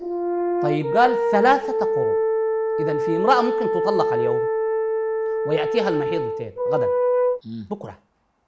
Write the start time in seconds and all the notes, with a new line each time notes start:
0.00 F4
0.81 A#4
1.60 A4
6.56 B4